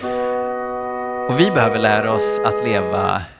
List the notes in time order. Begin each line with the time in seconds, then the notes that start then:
0.00 B3 F#4 B4 D#5
1.56 A#3
2.09 G#3 G#4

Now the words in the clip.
Och vi behöver lära oss att leva